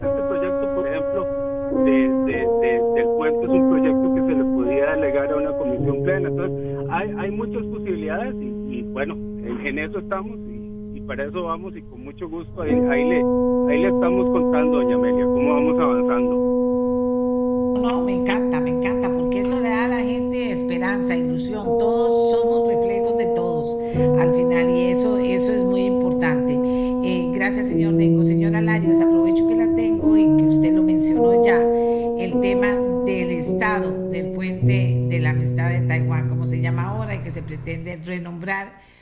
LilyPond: \new Staff \with { instrumentName = "tuba" } { \time 4/4 \tempo 4 = 52 cis'4. c'8 ais4 c'4 | cis'4 cis4 gis2~ | gis2. b4~ | b1~ |
b2~ b8. ais4~ ais16~ | ais8. b2.~ b16 | e4 e'4 dis'4 ais4 | b4 fis4 b,2 | }